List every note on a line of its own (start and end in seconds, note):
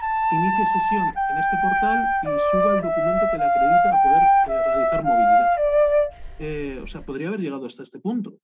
0.00 1.11 A5
1.15 2.25 G5
2.25 2.80 D5
2.81 3.37 E5
3.37 3.91 F5
3.91 4.46 G5
4.47 5.02 E5
5.03 5.57 F5
5.57 6.12 D5